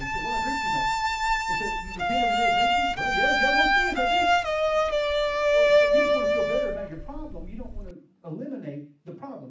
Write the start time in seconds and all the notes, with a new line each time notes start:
0.00 A5
1.99 F5
2.96 G5
3.95 F5
4.44 D#5
4.91 D5